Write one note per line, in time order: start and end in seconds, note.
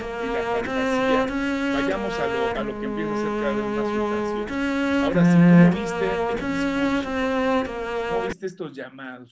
0.00 0.64 A#3
0.65 1.28 C4
1.28 1.91 C#4
1.91 2.55 A#3
2.56 4.48 G#3
4.49 5.12 C#4
5.13 5.72 F3
5.72 6.36 A#3
6.40 7.03 C#4
7.03 7.65 C4
7.65 8.29 A#3